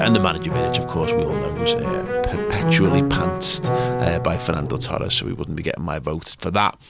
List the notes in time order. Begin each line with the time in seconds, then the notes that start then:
0.00 F#3
0.51 B2
1.02 A#3
1.31 G#3
1.56 A#3
1.83 F#3
2.06 B3
2.34 G#3
2.60 E3
2.87 C#3
3.13 F#3
3.64 B2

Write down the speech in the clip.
And the Nemanja Vidic, of course, we all know was uh, perpetually pantsed uh, by Fernando Torres, so he wouldn't be getting my vote for that.